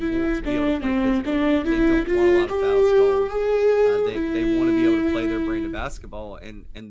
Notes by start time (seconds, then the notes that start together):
0.00 E4
0.44 D4
0.81 C4
1.25 D4
1.64 E4
2.06 F4
2.48 G4
3.29 G#4
4.14 E4